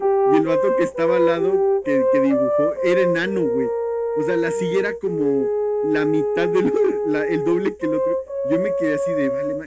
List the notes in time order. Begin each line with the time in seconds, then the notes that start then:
0.00 G4
0.45 C5
0.94 B4
1.36 G4
1.84 C5
2.29 D5
2.75 C5
3.23 A#4
5.03 G#4
7.79 C5
8.27 C#5